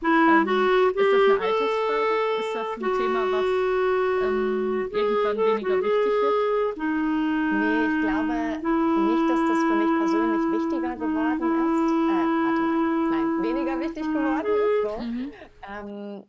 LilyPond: \new Staff \with { instrumentName = "clarinet" } { \time 4/4 \tempo 4 = 129 e'4 fis'4 g'4 a'4~ | a'2 fis'2~ | fis'2~ fis'8 gis'4 a'8 | fis'8 gis'2 dis'4.~ |
dis'2~ dis'8 e'4.~ | e'2.~ e'8 dis'8~ | dis'8 e'2.~ e'8~ | e'2 dis'4 gis'4 | }